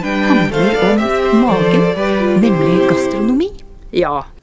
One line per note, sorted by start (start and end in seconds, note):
0.00 0.49 G3
0.00 0.50 D4
0.00 0.48 B4
0.00 0.51 G5
0.49 0.73 A3
0.49 0.98 A4
0.49 0.74 C5
0.49 0.97 F5
0.74 0.98 B3
0.74 0.97 D5
0.97 1.46 C4
0.97 1.47 G4
0.97 1.45 E5
0.97 1.21 E5
1.23 1.95 C5
1.47 1.94 F3
1.47 1.96 A4
1.47 2.41 D5
1.94 2.41 G3
1.94 2.19 G4
1.94 2.41 B4
2.19 2.43 F4
2.41 3.37 C3
2.41 3.39 E4
2.41 3.37 G4
2.41 3.37 C5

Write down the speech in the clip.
handler om magen, nemlig gastronomi. Ja,